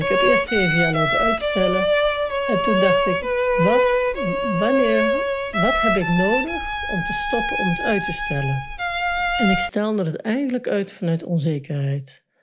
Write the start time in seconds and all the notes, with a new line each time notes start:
0.00 C#5
0.47 F#5
0.93 E5
1.40 D5
2.29 C#5
3.21 B4
4.14 C#5
5.53 E5
6.00 A5
6.47 G#5
8.78 F5